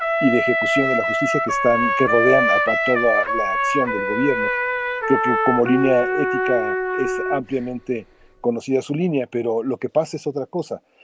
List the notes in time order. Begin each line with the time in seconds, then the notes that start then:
0.00 E5
1.48 C#5
2.07 D5
2.67 E5
2.94 D5
3.26 C#5
3.86 B4
5.02 A4
5.65 F#4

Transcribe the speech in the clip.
y de ejecución de la justicia que están que rodean a, a toda la acción del gobierno. Creo que como línea ética es ampliamente conocida su línea, pero lo que pasa es otra cosa